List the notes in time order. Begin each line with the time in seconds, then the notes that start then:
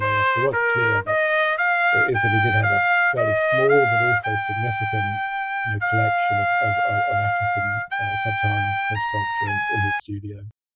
0.00 C5
0.52 A#4
1.06 D#5
1.57 F5
2.13 G5
2.62 F5
3.17 D#5
3.68 F5
4.23 G5
5.80 F5
7.90 G5
8.95 A#5
9.47 G#5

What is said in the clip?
my essay. It was clear that Italy did have a fairly small but also significant you know collection of of, of African uh, sub-Saharan African sculpture in, in his studio.